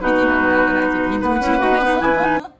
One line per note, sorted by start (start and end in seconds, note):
0.00 1.20 B2
0.00 1.41 D#4
0.00 1.20 F#4
0.00 1.20 B4
1.20 1.40 B3
1.20 2.40 B4
1.20 2.01 F#5
1.40 1.60 C#4
1.40 1.58 E4
1.58 1.82 D#4
1.58 1.78 F#4
1.82 2.00 B3
1.82 1.98 D#4
1.98 2.40 E3
1.98 2.18 E4
1.98 2.40 G#5
2.19 2.39 D#4